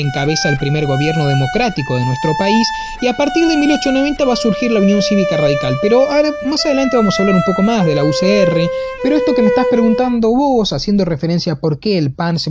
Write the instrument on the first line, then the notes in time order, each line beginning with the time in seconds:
violin
0.00 F#5
0.28 G5
0.59 F#5
1.77 A5
2.98 F#5
4.19 D5
6.58 E5
7.78 C5
8.98 B4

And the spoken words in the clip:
encabeza el primer gobierno democrático de nuestro país, y a partir de 1890 va a surgir la Unión Cívica Radical. Pero ahora, más adelante vamos a hablar un poco más de la UCR, pero esto que me estás preguntando vos, haciendo referencia a por qué el PAN se